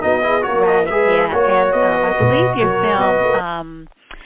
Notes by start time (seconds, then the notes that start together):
0.00 B3 D#4 F#4 D#5
0.22 E4 G#4
0.41 A#3 F#4 A#4 C#5
0.67 D#5
0.85 G#3 G#4 B4 E5
1.30 A#3 F#4 C#5
1.72 B3 D#5
1.95 B4
2.05 A#4
2.12 B4
2.20 B2
2.57 F#3 A#4 C#5
2.97 B3 B4 D#5
3.23 A#3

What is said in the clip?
Right. Yeah, and um, I believe your film um,